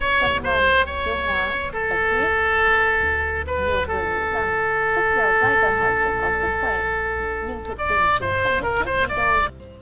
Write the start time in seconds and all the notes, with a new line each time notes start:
0.00 C#5
0.43 C5
0.86 C#5
1.72 A4
3.46 B4
3.87 A4
7.78 D5
8.21 C5
8.63 A#4
8.86 C5
9.08 D5